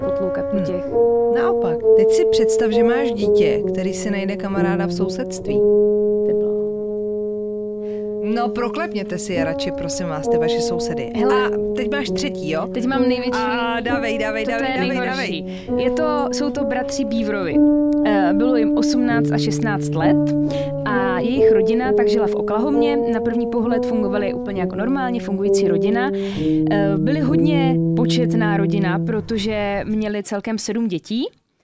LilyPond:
\new Staff \with { instrumentName = "tuba" } { \time 4/4 \tempo 4 = 66 cis'4 ais4 a4 ais8 gis8 | fis4 f8 fis8 gis2~ | gis2~ gis16 cis'4 ais8.~ | ais16 gis4 fis4 b4 cis'8.~ |
cis'16 fis4 b4 cis'4 d'8.~ | d'4 d4 d'8 cis'8 b8 a8 | gis4 ais4 b4 fis4 | g4 dis4 e2 | }